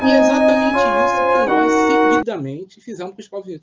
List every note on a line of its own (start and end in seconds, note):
0.00 0.73 C4
0.00 0.73 D#4
0.00 0.73 D#5
0.00 1.47 G#5
0.73 1.47 C#4
0.73 1.47 F4
0.73 1.10 C#5
1.13 1.48 C5
1.47 2.21 D#4
1.47 2.22 F#4
1.47 2.22 A#4
1.47 2.21 F#5